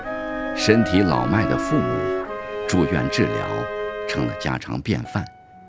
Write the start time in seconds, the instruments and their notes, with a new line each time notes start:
0.00 double bass C4, viola D#4, trumpet D#5, clarinet G#5
0.59 clarinet F#5
1.11 double bass C#4, viola E4, trumpet C#5, clarinet E5
1.69 viola F#4
2.24 double bass G#3, viola G#4, trumpet C5, clarinet D#5